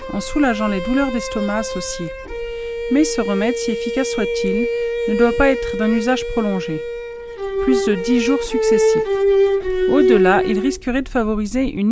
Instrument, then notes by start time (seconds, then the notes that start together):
viola
0.00 C5
2.28 A#4
7.37 G4
7.91 A#4
8.50 A4
9.04 G4
9.61 F#4